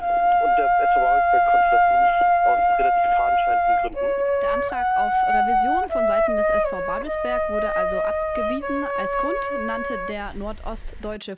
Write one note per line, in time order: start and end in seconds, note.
0.00 3.90 F5
3.94 4.69 C#5
4.69 5.86 F#5
5.89 6.28 E5
6.28 6.64 D#5
6.64 7.03 C#5
7.05 8.60 D#5
8.60 10.16 C#5